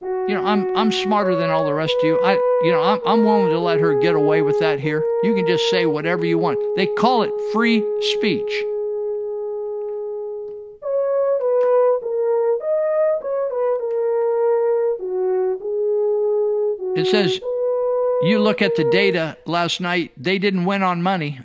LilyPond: \new Staff \with { instrumentName = "horn" } { \time 4/4 \tempo 4 = 100 fis'2 cis''4 b'4~ | b'4 ais'4 gis'2 | ais'2 gis'2~ | gis'1~ |
gis'2 cis''4 b'4 | ais'4 dis''4 cis''8 b'8 ais'4~ | ais'4 fis'4 gis'2 | fis'4 b'2 ais'4 | }